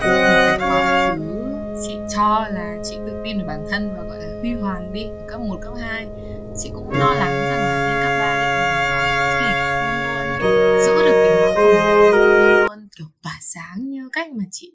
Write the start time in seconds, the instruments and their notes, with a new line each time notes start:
0.00 tuba F#3, horn C4, trumpet D#5, violin F#5
0.59 horn C#4, trumpet C#5, violin F5
1.15 tuba G#3, horn G#4, trumpet C5, violin D#5
6.90 tuba C#3, trumpet C#5, violin F5
10.39 tuba F#3, horn A#4, violin D#5
11.55 tuba G#3, horn G#4, trumpet C5
12.11 horn F#4, trumpet A#4